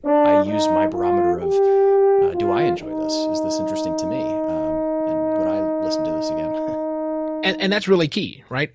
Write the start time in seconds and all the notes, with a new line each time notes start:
0.04 D4
0.46 D#4
0.92 F4
1.41 G4
2.33 F4
2.80 D#4